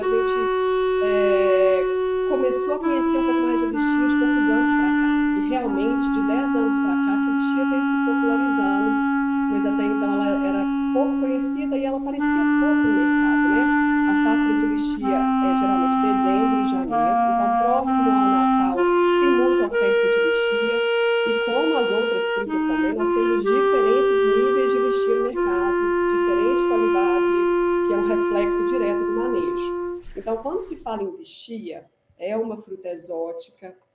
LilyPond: \new Staff \with { instrumentName = "clarinet" } { \time 4/4 \tempo 4 = 64 fis'2. e'4 | d'2 cis'2~ | cis'1~ | cis'4 d'2. |
c'2 ais4 c'4 | f'4 ais'2. | dis'8 f'8 g'2 f'4~ | f'1 | }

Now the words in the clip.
A gente é, começou a conhecer um pouco mais de lixia de poucos anos para cá. E realmente, de 10 anos para cá, que a lixia vem se popularizando, mas até então ela era pouco conhecida e ela aparecia pouco no mercado, né? A safra de lixia é geralmente dezembro e janeiro, então próximo ao Natal tem muita oferta de lixia. E como as outras frutas também, nós temos diferentes níveis de lixia no mercado, diferente qualidade, que é um reflexo direto do manejo. Então, quando se fala em lixia, é uma fruta exótica